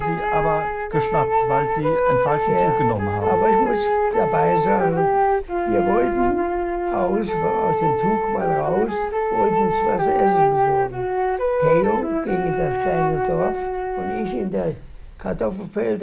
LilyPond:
\new Staff \with { instrumentName = "flute" } { \time 4/4 \tempo 4 = 132 gis'2 a'2 | b'4 a'4. gis'8 a'4 | gis'4 a'4. g'16 fis'16 g'4 | f'1 |
a'2~ a'8 g'8 fis'8 gis'8 | a'2 g'2 | fis'4 b'4 a'8 e'8 fis'4~ | fis'1 | }